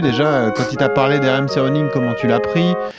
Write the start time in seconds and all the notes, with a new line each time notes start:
0.00 D#4 F#4 A#4 F#5
0.38 C5
0.73 G#3 G#4 C#5 F5
1.46 F#3 A#4 D#5
2.19 G#3 G#4 C5
2.54 F#4